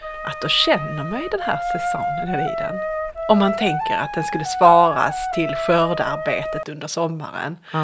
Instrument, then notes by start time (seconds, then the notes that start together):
flute
0.00 D#5
1.36 F5
2.25 F#5
2.46 E5
2.66 D#5
3.15 E5
3.59 F#5
3.79 A5
4.00 G#5
4.43 F#5
4.88 G#5
5.10 F#5
5.32 E5
5.78 D#5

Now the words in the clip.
att då känner man ju den här säsongen i den. Om man tänker att den skulle svaras till skördearbetet under sommaren.